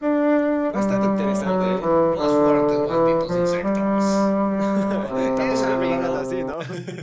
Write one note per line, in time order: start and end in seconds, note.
0.01 0.73 D4
0.73 1.44 G3
1.44 1.80 F#3
1.81 2.17 E3
2.17 2.88 D3
2.88 3.24 E3
3.28 3.62 F3
3.62 5.07 G3
5.08 6.52 C3